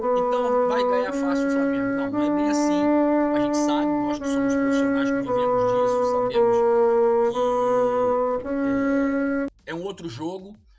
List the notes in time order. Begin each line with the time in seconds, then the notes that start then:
0.00 B3
1.07 C#4
2.11 D4
4.19 C#4
5.25 B3
6.32 A#3
7.33 B3
8.43 C#4